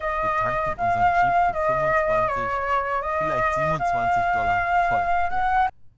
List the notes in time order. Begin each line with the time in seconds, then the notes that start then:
0.00 D#5
0.77 F5
1.53 D#5
2.28 C#5
3.02 D#5
3.78 F5
5.30 F#5